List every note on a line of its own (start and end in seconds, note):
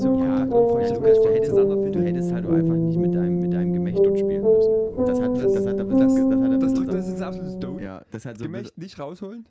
0.00 0.49 C4
0.50 0.99 A#3
1.00 1.49 A3
1.50 1.94 G3
1.94 2.43 F3
2.47 2.95 E3
2.95 3.93 F3
3.94 4.42 G3
4.42 4.91 A3
4.97 5.41 B3
5.41 5.90 G3
5.90 6.88 C4
6.88 7.86 F#3